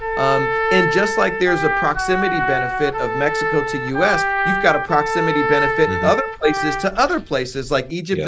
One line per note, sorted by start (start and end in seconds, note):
0.00 1.45 A4
1.45 1.94 G4
1.94 2.92 F#4
2.92 3.91 A4
3.93 4.88 G4
4.88 6.35 A4
6.41 6.90 G4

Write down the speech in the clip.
um, and just like there's a proximity benefit of Mexico to US, you've got a proximity benefit mm-hmm. other places to other places. Like Egypt yeah.